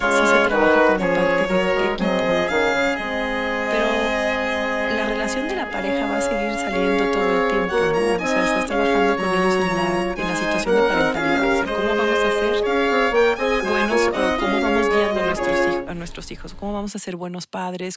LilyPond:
<<
  \new Staff \with { instrumentName = "violin" } { \time 4/4 \tempo 4 = 121 cis''4 b'4 cis''2 | dis''4 f''4 dis''2~ | dis''2.~ dis''8 f''8~ | f''2.~ f''8 fis''8 |
ais''8 gis''4 f''4 ais''4.~ | ais''8 gis''4 fis''4 f''4 dis''8~ | dis''4. f''4 g''8 gis''4~ | gis''8 fis''8 f''4 dis''4 cis''4 | }
  \new Staff \with { instrumentName = "oboe" } { \time 4/4 f'4 fis'4 gis'4 ais'4 | gis'1~ | gis'1~ | gis'4. cis''2~ cis''8~ |
cis''8 dis''4 cis''2~ cis''8~ | cis''8 c''4 ais'4 gis'8 ais'8 c''8~ | c''4. cis''4. dis''8 c''8 | cis''8 dis''4 cis''4 c''8 gis'4 | }
  \new Staff \with { instrumentName = "horn" } { \time 4/4 gis4 dis'4 cis'4 fis'4 | c'4 cis'4 c'2~ | c'2.~ c'8 cis'8~ | cis'4. gis'2 fis'8 |
f'8 dis'4 gis'4 fis'4 f'8~ | f'8 dis'4 cis'8 dis'8 f'8 g'8 gis'8~ | gis'2~ gis'8 ais'8 gis'8 fis'8 | f'8 dis'8 f'16 fis'16 gis'4 fis'8 f'4 | }
  \new Staff \with { instrumentName = "bassoon" } { \time 4/4 cis4 dis4 f4 fis8 gis8 | fis8 f8 dis8 cis8 gis2~ | gis2.~ gis8 cis8~ | cis4. cis'4 c'4 ais8~ |
ais8 c'4 cis'4 fis4.~ | fis8 gis4 ais8 c'8 cis'4 gis8~ | gis4. cis'8 c'8 ais8 c'8 gis8 | ais8 c'8 cis'4 gis4 cis4 | }
>>